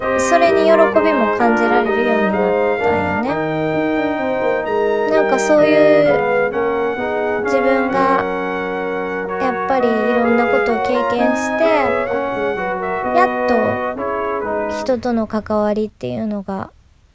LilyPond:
<<
  \new Staff \with { instrumentName = "trumpet" } { \time 4/4 \tempo 4 = 129 dis''4. d''8 c''4 ais'4 | dis''4 f''2 g''4~ | g''2 ais''4 g''4 | dis''4 f''4 fis''2 |
f''4 fis''2. | cis''4 dis''4 f''4 fis''8 ais''8 | gis''4 e''4 fis''4. e''8 | dis''2 cis''4 b'4 | }
  \new Staff \with { instrumentName = "horn" } { \time 4/4 c''4 ais'4 gis'4 f'4 | ais'4 c''4 ais'2~ | ais'4 c''4 ais'2 | g'4 b'4 ais'4 gis'4~ |
gis'4 ais'2.~ | ais'4 b'2 cis''4 | dis''4 cis''2 b'8 ais'8 | b'2 gis'2 | }
  \new Staff \with { instrumentName = "trombone" } { \time 4/4 g'4. f'8 dis'4 d'4 | dis'2 d'4 dis'4~ | dis'1 | ais4 b4 cis'4 dis'4 |
cis'1 | fis'2 gis'4 fis'8 f'8 | dis'4 gis'4 cis'4 fis'4~ | fis'2 e'4 dis'4 | }
  \new Staff \with { instrumentName = "tuba" } { \time 4/4 c'4 g4 gis4 ais8 gis8 | g4 gis4 ais4 dis4 | dis'8 d'8 c'8 ais8 gis4 g4 | dis4 gis4 ais4 b4 |
cis'4 fis2.~ | fis4 b4 ais8 gis8 ais4 | c'4 cis'8 b8 ais8 gis8 fis4 | b2 cis'4 gis4 | }
>>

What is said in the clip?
それに喜びも感じられるようになったんよね。なんかそういう自分がやっぱりいろんなことを経験してやっと人との関わりっていうのが